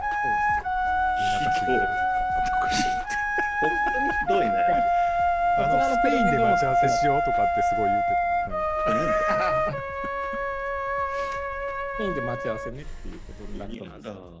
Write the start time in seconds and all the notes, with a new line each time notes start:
0.00 G#5
0.63 F#5
3.04 G#5
4.25 F5
8.49 D#5
9.71 C#5